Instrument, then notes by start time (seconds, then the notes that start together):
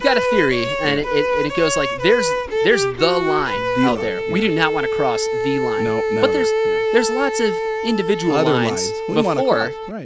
violin
0.00 B4
0.50 C#5
1.03 B4
1.49 C#5
1.98 B4
2.50 A4
2.69 G4
2.98 F#4
3.46 B4
3.95 A4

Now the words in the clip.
got a theory, and it and it goes like there's there's the line The out line, there. We do not want to cross the line. No, never, But there's yeah. there's lots of individual Other lines, lines before cross, right.